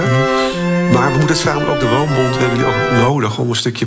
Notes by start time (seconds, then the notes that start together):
0.00 C4 G4 C5 E5
0.49 F3 F4 A5
1.05 F4
1.29 E4
1.54 D4 D5
1.81 A#5
2.06 C4 G4 E5
2.34 F5
2.56 B3 E5 G5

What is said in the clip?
Mm -hmm. Maar we moeten samen ook de woonbond, we hebben jullie ook nodig om een stukje